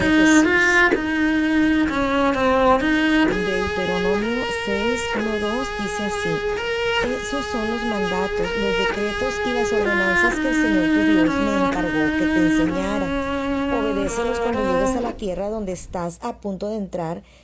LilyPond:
\new Staff \with { instrumentName = "cello" } { \time 4/4 \tempo 4 = 128 dis'4 f'4 dis'2 | cis'4 c'4 dis'4 gis'4~ | gis'4 ais'2 gis'4~ | gis'2 ais'4 gis'4~ |
gis'2 ais'4 gis'4~ | gis'4 f'4 dis'2 | cis'4 dis'2 cis'4~ | cis'2 ais4 c'4 | }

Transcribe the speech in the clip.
de Jesús. Deuteronomio 6, 1, 2 dice así, esos son los mandatos, los decretos y las ordenanzas que el Señor tu Dios me encargó que te enseñara. Obedécelos cuando llegues a la tierra donde estás a punto de entrar